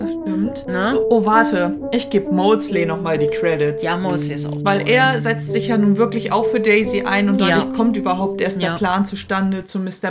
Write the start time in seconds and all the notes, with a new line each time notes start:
0.00 E4
0.20 D#4
0.44 C#4
0.65 B3
0.90 A3
1.32 D4
1.80 C#4
2.24 D4
2.68 G3
3.15 A3
4.03 D3
5.47 G3
6.37 A3
6.83 B3
7.26 C4
8.18 G3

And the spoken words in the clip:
Das stimmt. Ne? Oh, warte. Ich gebe Molesley noch mal die Credits. Ja, Mosley ist auch Weil toll. er setzt sich ja nun wirklich auch für Daisy ein und dadurch Ja. kommt überhaupt erst der Ja. Plan zustande, zu Mr.